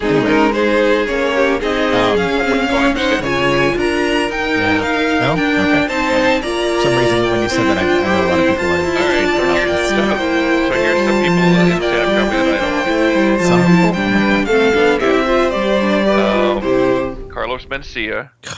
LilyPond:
<<
  \new Staff \with { instrumentName = "violin" } { \time 4/4 \tempo 4 = 112 gis'8 ais'8 c''4 cis''4 dis''4 | f''4. fis''8 gis''4 ais''4 | g''4 f''4 g''4 a''4 | ais''4. g''2~ g''8 |
a''2 g''2 | a''2 g''2~ | g''4 a''4 g''4 f''4 | e''4 d''2 c''4 | }
  \new Staff \with { instrumentName = "violin" } { \time 4/4 dis'4 gis'4. g'8 gis'4~ | gis'4 cis''8 c''8 cis''4 ais'4~ | ais'2. c''4 | d''2 c''2~ |
c''4 d''2 c''4~ | c''4. d''16 e''16 d''4 c''4~ | c''2~ c''8 b'8 a'4 | g'8 c''4. b'4 g'4 | }
  \new Staff \with { instrumentName = "viola" } { \time 4/4 c'8 cis'8 dis'4 cis'4 dis'4 | cis'8 c'8 cis'8 dis'8 f'2 | dis'2 d'4 dis'4 | f'2 e'8 f'8 g'8 e'8 |
f'2. e'4 | f'2. e'8 d'8 | e'4 f'8 e'8 d'4 c'8 d'8 | e'8 f'8 g'8 d'8 g'8 f'8 e'4 | }
  \new Staff \with { instrumentName = "cello" } { \time 4/4 gis2 ais4 c'4 | cis'2 cis4 d'4 | dis'2 d'4 c'4 | ais2 c'8 d'8 e'8 c'8 |
f'8 e'8 d'8 c'8 ais8 g8 ais4 | a8 g8 f4 ais8 g8 c'8 ais8 | a8 g8 f4 g4 a8 b8 | c'4 g2 c4 | }
>>